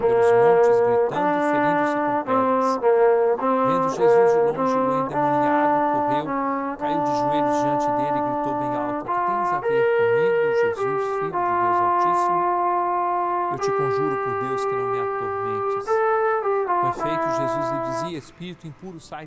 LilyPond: \new Staff \with { instrumentName = "trombone" } { \time 4/4 \tempo 4 = 106 ais2 d'2 | c'4 ais4 c'4 ais4 | c'4 d'2 cis'4 | d'1 |
f'4 ais'2 g'4 | f'1 | g'1 | a'4 g'8 f'8 e'2 | }